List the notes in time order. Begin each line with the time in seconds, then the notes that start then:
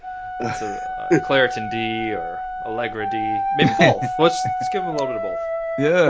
0.00 F#5
2.97 G5
3.94 F#5
4.92 E5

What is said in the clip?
It's a, uh, Claritin D or Allegra D. Maybe both. let's let's give him a little bit of both. Yeah.